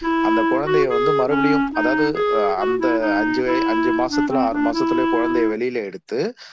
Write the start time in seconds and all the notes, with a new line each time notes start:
0.01 E4
0.63 F#4
0.87 G#4
1.27 C#4
1.72 D#4
2.11 G#4
2.57 F#4
2.78 E4
2.99 D#4
3.45 E4
4.08 D4
4.28 C4
4.51 D4
4.72 E4